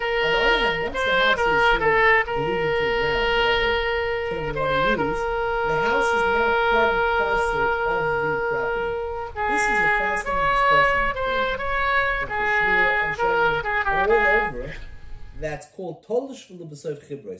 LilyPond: \new Staff \with { instrumentName = "oboe" } { \time 4/4 \tempo 4 = 132 ais'2 c''4 ais'4 | a'4 ais'2.~ | ais'2 c''4 ais'4~ | ais'1~ |
ais'1~ | ais'8 gis'2 cis''4.~ | cis''8 c''4 cis''4. gis'4~ | gis'4 ais'4 gis'8 g'8 gis'4 | }